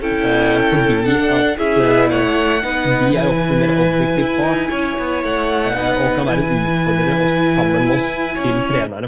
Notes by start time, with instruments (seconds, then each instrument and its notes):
0.00 cello C#4, viola E4, violin A4 G5
1.04 viola D4, cello D4, violin F#5
1.57 cello C#4, viola E4, violin G#4 E5
1.85 cello B3
2.09 cello A3, violin C#5 F#5
2.62 cello B3, viola D#4, violin B4
3.12 cello E3, viola E4, violin G#5
4.20 cello E4
4.43 cello D#4
4.70 cello C#4, violin C#5
4.98 cello B3
5.23 cello A3, violin F#5
5.73 cello B3, viola D#4, violin B4
6.26 cello E3, viola E4, violin G#5
7.82 cello E4
8.34 cello C#4, violin C#5